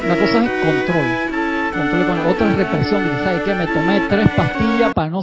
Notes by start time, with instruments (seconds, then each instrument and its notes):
0.00 cello C#4, viola E4 A#4, trumpet E5
0.43 cello D#4, viola F#4 B4, trumpet F#5
0.85 cello E4, viola E4, trumpet G#5
1.29 cello C#4, viola A4, trumpet A5
1.72 cello D4, viola D4, trumpet F#5
2.15 cello B3, trumpet G5
2.27 trumpet A5
2.36 cello C#4, viola E4, trumpet G5
2.57 cello A3, viola C#4, trumpet F#5
2.82 viola D4, cello D4
3.47 trumpet G5
3.66 cello C#4, viola E4, trumpet A5
4.08 viola D4, cello D4, trumpet F#5
4.29 viola B4
4.52 cello A#3, viola C#4 C#5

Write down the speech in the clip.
Una cosa es control. Control con otra es represión de que sabe qué me tomé tres pastillas para no